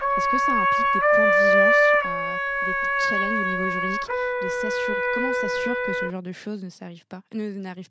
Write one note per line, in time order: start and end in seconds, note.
0.00 1.01 C#5
1.01 2.02 D5
2.02 4.05 C#5
4.08 6.10 B4